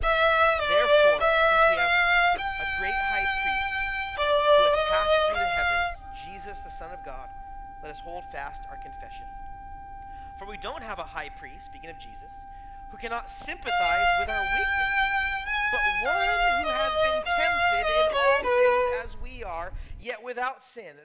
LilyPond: \new Staff \with { instrumentName = "violin" } { \time 4/4 \tempo 4 = 101 e''4 d''4 e''4 f''4 | g''2. d''4 | dis''4 f''4 g''2~ | g''1~ |
g''1~ | g''2. f''4 | g''2 gis''4 f''4 | dis''4 f''4 dis''8 cis''8 b'4 | }